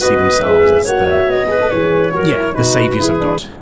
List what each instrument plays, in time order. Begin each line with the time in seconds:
0.00 tuba B3, horn F#4, clarinet B4, flute D#5
0.42 tuba G#3, horn G#4, flute E5
0.83 tuba A#3, horn F#4, clarinet C#5, flute F#5
1.09 flute E5
1.27 tuba B3, flute D#5
1.47 horn G#4, clarinet B4
1.61 horn A4
1.70 tuba E3, horn G#4, flute C#5
2.12 tuba F#3, horn F#4, clarinet A#4
2.34 horn E4
2.52 tuba B2, horn D#4, clarinet F#4, flute B4
2.98 tuba E3, horn E4, clarinet G#4
3.19 horn D4